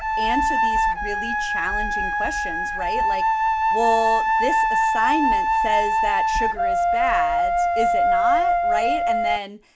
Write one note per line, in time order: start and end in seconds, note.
0.00 0.94 A5
0.94 2.78 G#5
2.78 6.53 A5
6.56 9.37 F5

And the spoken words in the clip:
answer these really challenging questions, right? Like, well, this assignment says that sugar is bad, is it not? Right? And then